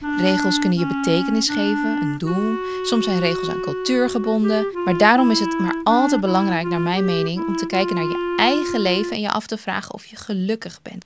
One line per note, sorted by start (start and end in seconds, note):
0.01 0.74 D4
0.74 1.46 C#4
1.46 2.19 D4
2.23 4.41 F#4
4.41 4.73 G4
4.73 5.09 F4
5.14 5.85 E4
5.85 6.22 D4
6.22 6.59 E4
6.60 6.93 F4
6.93 7.29 G4
7.34 7.69 E4
7.69 9.16 F4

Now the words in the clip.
Regels kunnen je betekenis geven, een doel. Soms zijn regels aan cultuur gebonden. Maar daarom is het maar altijd belangrijk, naar mijn mening, om te kijken naar je eigen leven en je af te vragen of je gelukkig bent.